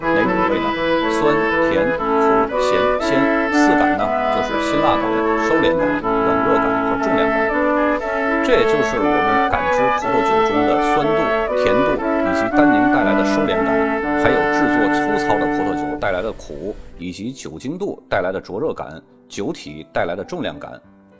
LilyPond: <<
  \new Staff \with { instrumentName = "flute" } { \time 4/4 \tempo 4 = 120 b'2 cis''4 b'4 | a'4 d''4 e''4 fis''4 | e''4 d''4 cis''4 b'4 | a'2 e''4 d''4 |
e''2 fis''4 gis''4 | a''4 fis''4 e''4 d''4 | e''4 fis''4 e''2 | fis''1 | }
  \new Staff \with { instrumentName = "oboe" } { \time 4/4 gis'8 a'8 b'4. a'4 gis'8 | e'4 b'4 a'2 | b'2~ b'8 a'4 gis'8 | e'2 a'4. gis'8 |
a'4 cis''4 d''4 cis''8 d''8 | e''4. d''8 cis''4 b'4 | a'8 g'8 fis'4 b'4 a'4~ | a'1 | }
  \new Staff \with { instrumentName = "clarinet" } { \time 4/4 e'1 | cis'4 fis'4 e'4 d'4 | b4 e'2~ e'8 d'8 | cis'2. d'4 |
cis'8 e'8 a'2 b'4 | a'2. fis'4 | e'4 d'2 cis'4 | d'1 | }
  \new Staff \with { instrumentName = "bassoon" } { \time 4/4 e8 fis8 gis8 e8 a4 e4 | a4 b4 cis'4 d'4 | gis2 a4 e4 | a,2 a4 b4 |
cis'4 a4 d'8 cis'8 b4 | cis'8 a8 d'4 a4 b4 | cis'4 d'4 g4 a4 | d1 | }
>>